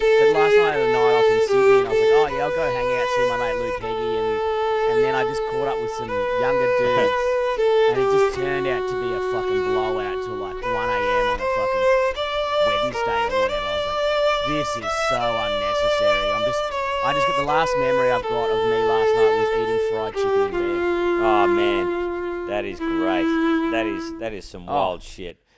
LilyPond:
\new Staff \with { instrumentName = "violin" } { \time 4/4 \tempo 4 = 79 a'8 gis'8 a'4 g'8 a'8 b'4~ | b'4 a'2. | b'2 a'8 g'8 fis'4~ | fis'2 b'4 c''4 |
d''4 ais'8 c''16 d''4.~ d''16 e''8 | d''2 cis''4 b'4 | a'2~ a'8 g'8 f'4~ | f'2 e'2 | }